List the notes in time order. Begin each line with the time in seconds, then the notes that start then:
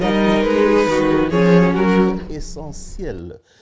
0.00 G3 D#4 A#4 D#5
0.42 G#3 B4
0.65 G#4
0.87 D#3 F#4
1.30 F3 C#4 G#4 C#5
1.73 F#3 F#4 A#4